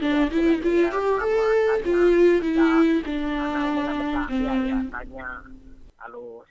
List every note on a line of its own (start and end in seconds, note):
0.00 0.30 D4
0.31 0.61 E4
0.63 0.91 F4
0.91 1.20 G4
1.20 1.81 A4
1.85 2.41 F4
2.41 3.02 E4
3.06 4.27 D4
4.28 4.89 C4